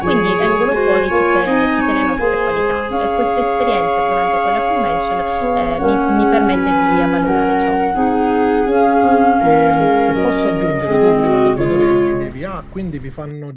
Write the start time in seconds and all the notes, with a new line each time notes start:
0.00 F3 G#4 C#5 G#5
0.38 F#3
0.69 G#3 F#4 C5
1.07 A#3 F4 C#5
1.44 C4 D#4 D#5
1.81 C#5
2.18 A#3 G#4 C5
2.54 G#3
2.90 C#4 C#5 F5
5.41 B3
5.77 A#3 C#4 F#5
6.15 G#3
6.51 F#3 B4 G#5
6.89 F3
7.25 F#3 A#4 F#5
7.94 C4 D#4 G#4
8.66 C#4 F5
9.02 C4
9.39 A#3 A#4
9.77 G#3
10.14 F#3 D#5
10.84 G#3 C4 G#4
11.23 F#4
11.55 C#3 G#3 F4 C#5